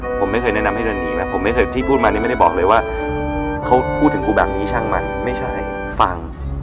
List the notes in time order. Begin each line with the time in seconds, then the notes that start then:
0.00 B3 F#4 B4 D#5
1.77 C4 E4 A4 E5
2.10 F#5
2.40 C#4 A#4 G5
2.68 A4
2.97 D4
3.31 A#4
3.59 D3 C5 F#5
4.17 G3 B4 G5